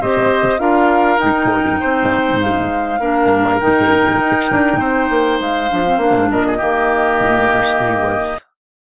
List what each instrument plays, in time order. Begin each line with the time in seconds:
0.00 bassoon C4, clarinet G4, oboe C5, flute D#5
0.58 bassoon D4, clarinet F4, oboe A#4, flute F5
1.18 bassoon D#4, clarinet D#4, flute G5
1.80 bassoon C4, oboe C5
2.40 bassoon G#3, flute F5
2.99 bassoon A#3, clarinet D4, oboe A#4
3.59 bassoon D#3, clarinet D#4, flute G5
4.19 bassoon D#4
4.51 bassoon D4
4.79 bassoon C4, oboe C5
5.09 bassoon A#3
5.40 bassoon G#3, flute F5
5.69 bassoon F3, clarinet D4
5.84 clarinet C4
5.96 bassoon A#3, clarinet D4
6.30 bassoon A#2, oboe A#4, flute D#5
6.46 oboe G#4
6.57 bassoon D#3, clarinet A#3, oboe G4